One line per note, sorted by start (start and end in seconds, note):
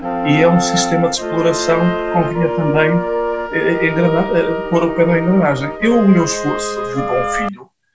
0.00 1.16 F3
0.00 1.15 C4
0.00 1.16 A4
0.00 1.17 F5
1.16 2.33 A3
1.16 3.49 F4
1.16 2.31 C5
1.16 2.32 D#5
2.32 3.48 A#3
2.32 5.79 A#4
2.32 3.49 D5
3.49 4.64 D#3
3.49 5.79 G4
3.49 6.94 D#5
4.64 5.79 D#4
5.79 7.49 G#3
5.79 7.49 G#4
5.79 6.96 C5
6.94 7.49 D5
6.94 7.49 F5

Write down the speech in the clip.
e é um sistema de exploração que convinha também eh, engrana, eh, pôr o pé na engrenagem. Eu, o meu esforço de bom filho,